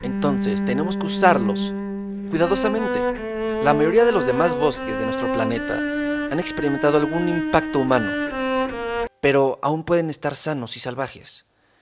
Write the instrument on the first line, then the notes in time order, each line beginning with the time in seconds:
cello
0.02 G3
2.40 C4
2.76 B3
3.17 A3
3.95 B3
4.75 C4
5.54 D4
6.30 D#4
7.92 D4
8.30 C4
8.69 A#3